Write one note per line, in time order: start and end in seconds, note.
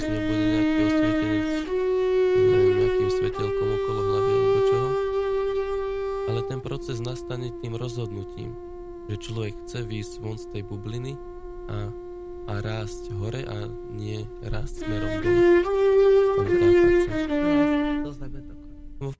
0.00 1.64 D#4
1.66 3.31 F#4
3.33 6.60 G4
6.60 14.81 F4
14.81 15.22 D#4
15.23 15.64 F4
15.64 16.46 G4
16.47 17.08 F4
17.09 17.28 D#4
17.28 18.10 D4